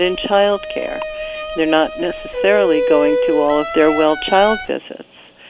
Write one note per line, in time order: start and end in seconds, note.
0.00 2.33 D#5
2.33 3.48 B4
3.48 4.07 E5
4.07 4.66 F#5